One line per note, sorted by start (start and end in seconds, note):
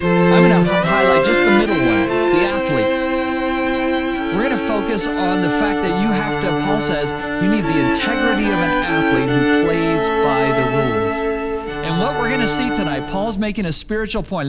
0.00 0.81 F3
0.00 0.80 F4
0.00 0.65 A4
0.00 0.62 C5
0.64 0.85 B4
0.64 0.83 D5
0.81 1.23 C4
0.81 1.26 G4
0.81 1.44 C5
0.81 1.22 E5
1.22 1.67 D4
1.22 1.67 F4
1.22 1.64 F5
1.44 1.65 B4
1.65 1.88 C4
1.65 2.09 E4
1.65 4.17 C5
1.65 2.07 G5
1.88 2.07 A#3
2.07 2.28 A3
2.07 2.50 F4
2.07 2.48 A5
2.29 2.49 A#3
2.48 4.15 C4
2.48 5.00 E4
2.48 4.98 G5
4.15 4.98 C#4
4.15 8.44 A4
5.00 5.84 D4
5.00 7.61 D4
5.00 7.60 F#5
5.86 7.19 D3
7.19 7.61 D4
7.61 7.99 C#4
7.61 8.01 E4
7.61 7.99 A5
7.99 8.40 C4
7.99 8.85 D4
7.99 8.41 F#5
8.41 8.83 B3
8.41 8.86 B4
8.41 9.26 G5
8.86 9.28 C#4
8.86 9.26 E4
8.86 13.33 A4
9.26 9.67 D4
9.26 9.69 D4
9.26 9.65 F#5
9.65 11.67 A3
9.65 11.66 C#4
9.65 11.62 E5
11.66 13.34 D3
11.66 13.33 D4
11.66 13.33 F#5